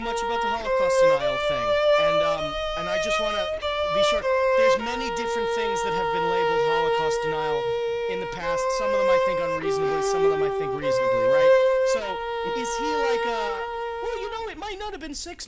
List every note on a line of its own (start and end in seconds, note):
0.00 0.60 A#4
0.64 1.19 C5
1.19 2.37 D5
2.37 3.57 D#5
3.61 4.21 D5
4.22 4.78 C5
4.78 8.38 A#4
8.41 9.61 C5
9.62 10.82 G4
10.82 12.01 C5
12.01 14.41 A#4